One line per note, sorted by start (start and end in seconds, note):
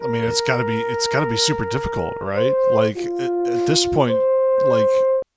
0.00 2.33 A#4
2.34 2.92 C5
2.95 4.06 F4
4.06 5.22 C5